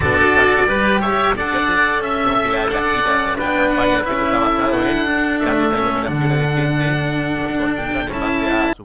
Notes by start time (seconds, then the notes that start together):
0.00 D4 F#4 A4 D5
0.66 G3 G4 B4
1.01 C#5 E5
1.34 D4 A4 D5 F#5
1.99 C#4 E5
2.69 D4 D5 F#5
3.03 C#4
3.35 B3 D4 B4 G5
3.70 F#5
4.04 C#4 E4 E5
4.37 A4
4.72 D4 F#5
5.05 D4
5.39 A3 E5
5.73 C#4
6.05 D3 D4 F#5
7.46 D4
7.75 G5
8.08 C#4 E4 A5